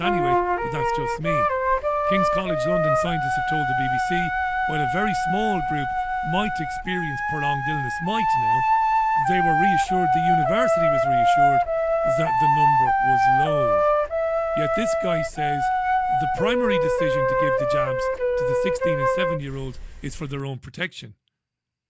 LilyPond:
\new Staff \with { instrumentName = "flute" } { \time 4/4 \tempo 4 = 99 f'4 ais'4 d''8 c''8 d''4 | dis''4 fis''2.~ | fis''2.~ fis''16 gis''8.~ | gis''4~ gis''16 a''2 g''8.~ |
g''16 fis''4 e''4 f''4 e''8.~ | e''16 a''4 g''4 d''4 e''8.~ | e''4~ e''16 fis''4.~ fis''16 b'4 | c''4 d''8 c''8 b'4 c''4 | }